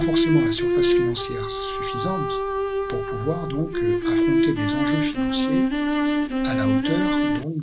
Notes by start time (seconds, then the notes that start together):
0.00 E4
0.57 F4
1.16 G4
3.72 F4
4.02 E4
4.56 D4
5.14 C4
5.70 D4
6.30 C4
6.83 D4